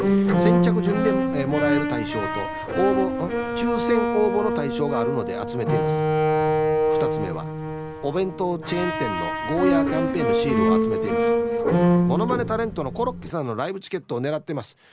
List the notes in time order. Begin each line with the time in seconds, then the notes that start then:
0.00 G3
0.32 F3
0.91 C4
1.51 D4
2.09 D#4
2.71 C4
3.29 A#3
5.67 D#3
8.68 D#4
9.57 C#4
9.88 C4
10.18 A#3
10.48 A3
11.06 A#3
11.70 F3